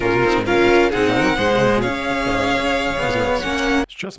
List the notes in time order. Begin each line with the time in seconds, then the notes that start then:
0.00 A#3 C#4 F4 A#4
0.24 C4 D#4
0.46 C#4 F4 A#4 F5
0.90 C4 D#4 G#4 F#5
1.16 A#4
1.36 G#3 G#4 C5
1.80 C#4 C#5 F5
2.97 B3
3.39 A#3 C#4 F#5